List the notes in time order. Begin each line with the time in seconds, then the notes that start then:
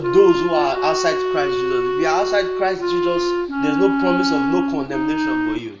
0.00 F4
0.71 F#4
2.78 F4
3.48 C#4
4.89 D#4